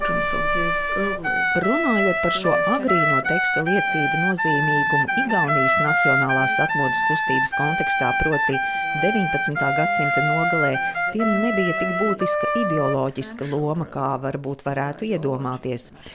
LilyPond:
\new Staff \with { instrumentName = "trumpet" } { \time 4/4 \tempo 4 = 148 d''2. fis''4 | e''2 d''4 e''4 | fis''4 g''4.~ g''16 a''4~ a''16~ | a''8 g''8 a''8 e''4 f''4 g''8~ |
g''8 a''2 g''4.~ | g''8 a''8 g''2~ g''8 f''8~ | f''2~ f''8 g''8 f''8 e''8~ | e''2 d''2 | }